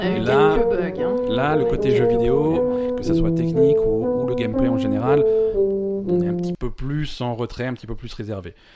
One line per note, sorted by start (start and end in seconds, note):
0.02 0.26 F#3
0.26 0.51 G#3
0.55 0.76 A#3
0.76 0.97 F#3
0.97 1.47 B3
1.49 1.75 A#3
1.77 1.99 G#3
1.99 2.49 A#3
2.52 3.03 B3
3.05 3.54 E3
3.54 4.01 A3
4.01 4.52 B3
4.52 5.03 C4
5.05 5.53 A3
5.53 6.04 G3
6.07 6.55 F3